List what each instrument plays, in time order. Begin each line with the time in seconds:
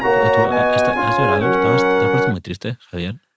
0.00 tuba A#3, trombone F#4, horn C#5, trumpet A#5
0.47 tuba B3, horn D#5, trumpet G#5
0.95 tuba C#4, trombone F4, horn C#5
1.18 horn G#4
1.39 tuba F#3, trombone C#4, horn A#4, trumpet F#5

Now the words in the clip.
¿tú, tú has llorado, ¿Estabas, te has puesto muy triste, Javier.